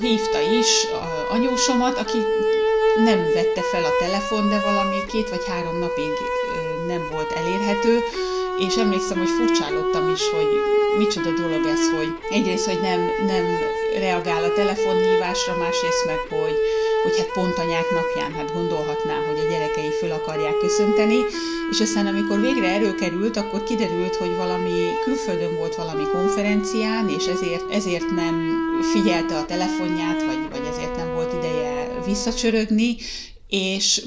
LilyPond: \new Staff \with { instrumentName = "violin" } { \time 4/4 \tempo 4 = 59 a'4 b'4 a'4. b'8 | cis''4 b'2 ais'4 | fis'4 e'8 fis'8 gis'4 e'4 | a'2 gis'8 a'8 b'4 |
a'4 b'4 a'2 | gis'4 e'2 a'4~ | a'4. g'8 fis'4. e'8~ | e'4 dis'4 b2 | }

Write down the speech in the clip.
hívta is anyósomat, aki nem vette fel a telefon, de valami két vagy három napig nem volt elérhető, és emlékszem, hogy furcsálottam is, hogy micsoda dolog ez, hogy egyrészt, hogy nem, nem reagál a telefonhívásra, másrészt meg, hogy, hogy hát pont anyák napján, hát gondolhatná, hogy a gyerekei föl akarják köszönteni, és aztán amikor végre erőkerült, akkor kiderült, hogy valami külföldön volt valami konferencián, és ezért, ezért nem figyelte a telefonját, vagy, vagy ezért nem volt ideje visszacsörögni, és